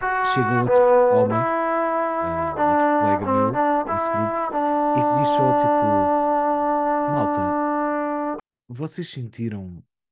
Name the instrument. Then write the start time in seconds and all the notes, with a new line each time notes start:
trombone
0.01 F#4
0.66 B3
1.30 E4
2.56 D4
3.24 C4
3.53 D4
3.87 E4
4.51 D4